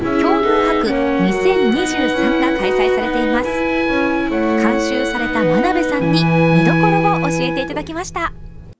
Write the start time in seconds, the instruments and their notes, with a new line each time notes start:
0.00 double bass C#4, viola E4, horn G#4, oboe E5
0.42 double bass B3, viola D#4
0.84 double bass A#3, viola C#4, horn C#5, oboe F#5
1.27 double bass F#3, viola F#4, horn A#4
1.74 double bass B3, viola D#4, horn B4
2.12 double bass C#4, viola E4
2.59 double bass D#4, viola F#4
2.99 double bass B3, viola D#4
3.44 viola E4, double bass E4, oboe G#5
3.87 double bass C#4
4.28 double bass A3, horn C#5, oboe F#5
5.14 double bass B3, viola D#4, horn B4
6.00 double bass E3, viola E4, oboe G#5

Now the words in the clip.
恐竜博2023が開催されています。監修された真鍋さんに見どころを教えていただきました。